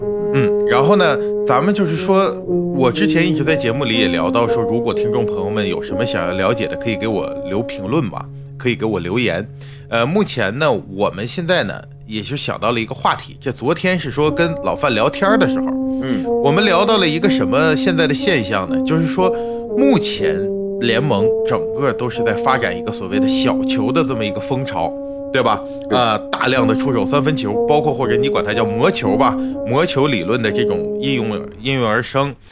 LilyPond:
\new Staff \with { instrumentName = "tuba" } { \time 4/4 \tempo 4 = 61 gis2 fis8 f8 dis8 cis'8 | c'8 ais8 gis4 cis'2 | cis1~ | cis2~ cis8 cis'4 c'8~ |
c'8 ais4 c'4 cis'8 c'8 ais8 | gis8 g4 a4 ais4 c'8~ | c'8 cis'2~ cis'8 c'4 | ais8 gis8 ais8 c'8 cis'4 gis4 | }